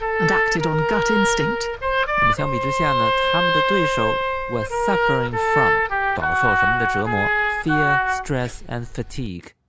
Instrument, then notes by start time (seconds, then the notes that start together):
oboe
0.00 A4
0.59 A#4
1.81 C5
2.06 D5
2.37 C5
4.70 A#4
5.32 A4
5.89 G4
6.20 F#4
7.05 G#4
7.68 F#4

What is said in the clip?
and acted on gut instinct. 那么相比之下呢，他们的对手 was suffering from 饱受什么的折磨？fear, stress, and fatigue